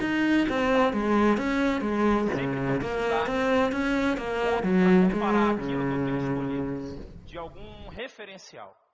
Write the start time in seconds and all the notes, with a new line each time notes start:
0.00 D#4
0.49 C4
0.93 G#3
1.37 C#4
1.81 G#3
2.34 C#3
2.81 A#3
3.26 C4
3.72 C#4
4.17 A#3
4.63 F#3
5.12 G#3
5.57 C#3